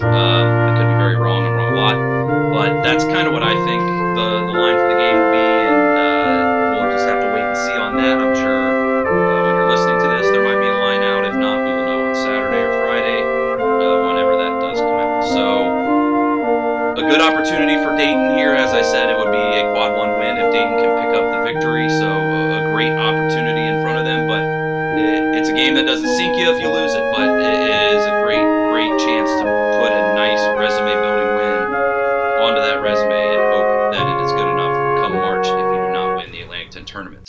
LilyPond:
<<
  \new Staff \with { instrumentName = "trumpet" } { \time 4/4 \tempo 4 = 53 ais'4 d''4 f''4 c''4 | f''2. e''4 | d''2 e''2 | f''2. g''4~ |
g''4 f''2 g''4~ | g''2. gis''4~ | gis''4 ais''4 gis''4 fis''4 | f''4 dis''4 cis''2 | }
  \new Staff \with { instrumentName = "horn" } { \time 4/4 f'4 ais'2~ ais'8 a'8 | c''4 d''2 c''4~ | c''4 b'4 c''2~ | c''4 ais'2. |
c''2 ais'2~ | ais'2. b'8 cis''8 | dis''4. cis''8 c''2 | cis''4 c''4 gis'4 ais'4 | }
  \new Staff \with { instrumentName = "trombone" } { \time 4/4 d'4 f'2. | a'2 g'2 | a'4 g'2. | c'4 d'8 dis'8 f'8 d'8 dis'4~ |
dis'2 d'4 dis'4~ | dis'1 | gis'4. g'8 dis'4 gis'4~ | gis'4. fis'8 f'4 fis'4 | }
  \new Staff \with { instrumentName = "tuba" } { \time 4/4 ais,4. c8 d8 dis8 f4 | f'8 e'8 d'8 c'8 b4 c'4 | f4 g4 c'4 ais4 | a4 ais8 c'8 d'8 ais8 dis'8 d'8 |
c'8 ais8 gis4 ais4 dis4~ | dis2 dis'4 b8 ais8 | c'8 gis8 dis'4 gis2 | cis'4 gis4 cis4 fis4 | }
>>